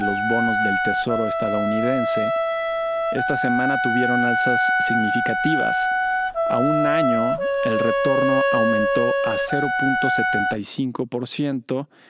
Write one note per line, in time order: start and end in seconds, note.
0.00 1.05 F#5
1.07 3.15 E5
3.15 6.31 F#5
6.33 7.37 E5
7.37 9.48 C#5
9.48 10.54 F#5